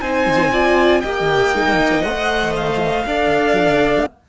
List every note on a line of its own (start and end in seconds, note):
0.00 1.02 C4
0.00 0.52 D#4
0.00 0.51 C5
0.00 1.00 G#5
0.52 1.03 F4
0.52 1.01 D5
1.00 2.03 A#3
1.00 1.54 G4
1.00 3.04 D#5
1.00 2.01 G5
1.54 2.03 D#4
2.01 3.04 A3
2.01 3.05 C5
2.01 2.52 F#5
2.56 4.07 F5
3.05 4.07 D4
3.05 4.07 A4
3.05 4.07 D5